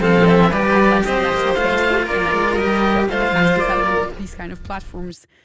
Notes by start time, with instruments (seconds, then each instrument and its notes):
0.00 cello F3 C4, violin A4, oboe F5
0.27 oboe E5
0.49 cello G3 G4, violin B4, oboe D5
1.04 cello C4, violin C5, oboe D#5
1.33 cello A#3
1.54 cello A3 F4, oboe F5
2.04 cello A#3, violin A#4, oboe D5
2.32 cello G#3
2.54 cello G3 G4, oboe D#5
3.09 cello A3 F4, violin C5, oboe F5
3.31 cello F3
3.58 cello A#3, oboe D5
3.82 violin A#4